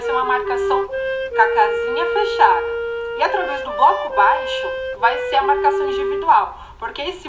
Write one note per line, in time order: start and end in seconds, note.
0.00 0.22 A#4
0.22 0.43 G#4
0.43 0.86 G4
0.88 1.31 C5
1.31 3.25 A#4
3.25 3.66 C5
3.66 4.09 D5
4.09 4.96 C5
5.00 5.41 B4
5.41 6.27 G4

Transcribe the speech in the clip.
ser uma marcação com a casinha fechada. E através do bloco baixo vai ser a marcação individual, porque esse